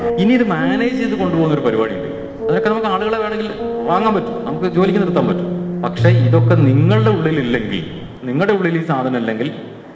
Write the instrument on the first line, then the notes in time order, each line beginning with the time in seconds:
tuba
0.00 A#3
0.58 C4
1.19 C#4
2.38 A3
3.58 A#3
4.76 F3
5.97 A#2